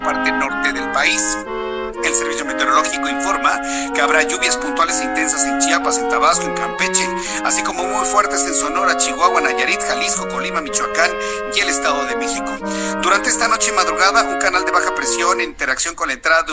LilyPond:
<<
  \new Staff \with { instrumentName = "flute" } { \time 4/4 \tempo 4 = 124 gis'4. ais'8 c''2 | cis''4 dis''4 f''2 | fis''4 dis''8 gis''8 fis''4 f''4 | fis''4 gis''4 ais''4 gis''4 |
fis''4 f''8 dis''8 f''4 fis''4 | f''4 dis''2. | f''2 dis''4 c''8 cis''8 | dis''4 f''4 dis''4 cis''4 | }
  \new Staff \with { instrumentName = "oboe" } { \time 4/4 dis'4 f'8 g'8 gis'4 c''4 | ais'4 gis'2. | ais'4 fis'4 gis'2 | ais'4 cis''2 c''4 |
dis''4 cis''2.~ | cis''2 c''2 | cis''4. c''8 ais'4 gis'8 ais'8 | c''4 cis''4 ais'2 | }
  \new Staff \with { instrumentName = "clarinet" } { \time 4/4 c'4 cis'4 dis'4 fis'4 | f'4 dis'4 cis'2~ | cis'4 b8 cis'8 dis'4 cis'4~ | cis'4 gis'4 fis'8 f'8 dis'4 |
gis'2. fis'4 | gis'4 ais'4 gis'2~ | gis'4 cis'4 dis'2 | gis'2 fis'4 f'4 | }
  \new Staff \with { instrumentName = "bassoon" } { \time 4/4 gis,4 gis2 a4 | ais4 c'4 cis'2 | ais4 b4 c'4 cis'4 | ais4 f4 fis4 gis4 |
c'4 cis'4 c'4 ais4 | gis4 fis4 gis2 | cis'8 c'8 ais8 gis8 g4 gis4~ | gis4 cis'4 dis'4 ais4 | }
>>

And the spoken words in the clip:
parte norte del país. El Servicio Meteorológico informa que habrá lluvias puntuales e intensas en Chiapas, en Tabasco, en Campeche, así como muy fuertes en Sonora, Chihuahua, Nayarit, Jalisco, Colima, Michoacán y el Estado de México. Durante esta noche y madrugada, un canal de baja presión en interacción con la entrada de